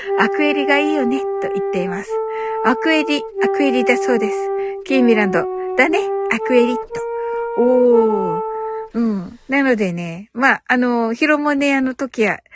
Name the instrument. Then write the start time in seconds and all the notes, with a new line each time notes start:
saxophone
0.00 G4
2.04 A4
3.31 G4
4.83 F#4
5.84 G4
6.34 A4
6.89 A#4
7.88 A4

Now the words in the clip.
アクエリがいいよね、と言っています。アクエリ、アクエリだそうです。キーミランド、だね、アクエリと。おー。うん。なのでね、まあ、あの、ヒロモネアの時は